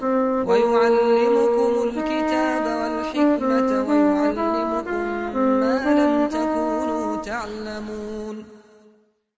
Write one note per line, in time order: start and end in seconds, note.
0.00 0.46 C4
0.46 1.91 A#3
1.95 3.14 D#4
3.14 3.38 D4
3.39 3.86 C4
3.86 4.34 D4
4.35 4.83 E4
4.85 5.32 F4
5.32 5.81 C4
5.83 6.30 D4
6.30 7.27 D#4